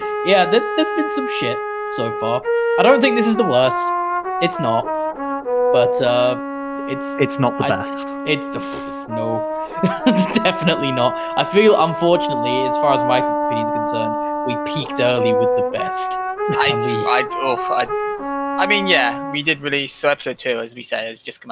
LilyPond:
\new Staff \with { instrumentName = "trombone" } { \time 4/4 \tempo 4 = 99 gis'1 | ais'4 gis'8 fis'8 f'4 fis'8 e'8 | dis'8 cis'8 b4 cis'2~ | cis'2. dis'4 |
e'8 dis'8 e'2. | d'1~ | d'8 cis'8 b4 fis'4 gis'4~ | gis'8 f'8 fis'8 gis'8 cis'2 | }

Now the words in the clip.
yeah, there, there's been some shit so far. I don't think this is the worst. It's not, but uh, it's It's not the I- best. it's no, it's definitely not. I feel, unfortunately, as far as my opinion is concerned, we peaked early with the best. I, we- I, oh, I, I mean, yeah, we did release so episode two, as we say, has just come